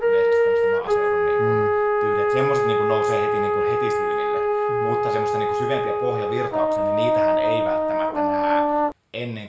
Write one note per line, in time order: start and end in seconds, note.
0.00 0.81 A#4
0.87 6.51 G#4
6.51 8.13 D#4
8.13 8.92 D4